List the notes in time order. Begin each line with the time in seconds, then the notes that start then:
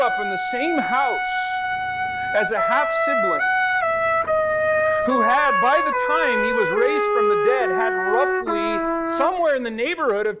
0.00 F#5
2.56 E5
3.39 F#5
3.81 E5
4.26 D#5
5.09 C#5
5.92 B4
6.75 G#4
7.59 F#4
8.47 E4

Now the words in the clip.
up in the same house as a half sibling, who had, by the time he was raised from the dead, had roughly somewhere in the neighborhood of